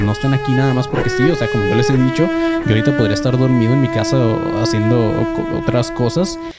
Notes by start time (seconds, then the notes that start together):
0.00 G#4
1.01 F#4
1.30 G#4
1.96 E4
2.63 D4
3.26 E4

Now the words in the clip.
No están aquí nada más porque sí, o sea, como yo les he dicho, yo ahorita podría estar dormido en mi casa haciendo otras cosas,